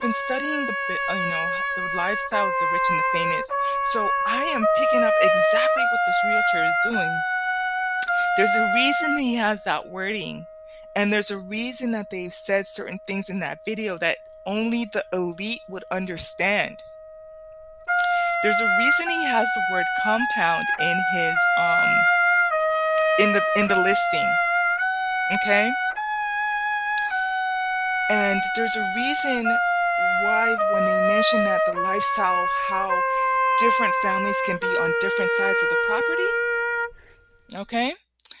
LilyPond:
\new Staff \with { instrumentName = "trumpet" } { \time 4/4 \tempo 4 = 52 cis''2 c''4 cis''4 | dis''4 f''4 fis''4 f''4 | dis''1~ | dis''2.~ dis''8 f''8~ |
f''8 fis''4 gis''8 fis''8 f''4 dis''8~ | dis''8 f''4 fis''4 gis''4 fis''8~ | fis''4. f''4 dis''4 cis''8~ | cis''8 c''4. ais'2 | }